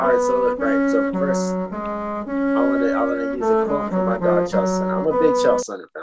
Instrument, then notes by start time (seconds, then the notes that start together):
bassoon
0.00 B3
0.57 C#4
1.12 F#3
1.71 G#3
2.25 C#4
3.40 A3
3.66 G#3
3.90 F#3
4.20 F3
4.51 F#3
5.09 B3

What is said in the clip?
All right, so look, right. So first, I want to I want to use a quote from my dog Chelsea. I'm a big Chelsea fan.